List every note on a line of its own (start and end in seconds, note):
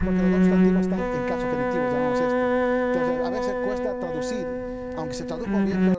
0.01 0.97 F#3
0.97 5.43 B3
5.45 5.70 G3
5.72 5.94 F#3